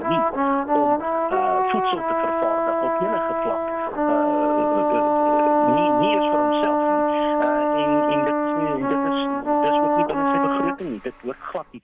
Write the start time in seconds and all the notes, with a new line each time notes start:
0.00 E4
0.33 C#4
0.66 D4
0.99 E4
1.31 F#4
1.96 E4
3.95 D4
8.80 C#4
9.44 D4
10.13 C#4